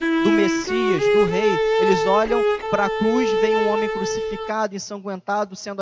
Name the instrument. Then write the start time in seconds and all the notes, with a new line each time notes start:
violin
0.00 E4
0.67 F#4
0.98 G#4
1.29 A4
2.27 G#4
2.61 A4